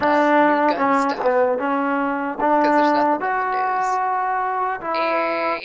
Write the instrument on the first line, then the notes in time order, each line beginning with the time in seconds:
trombone
0.00 D4
0.76 C#4
1.22 B3
1.58 C#4
2.40 D4
3.20 F#4
4.80 E4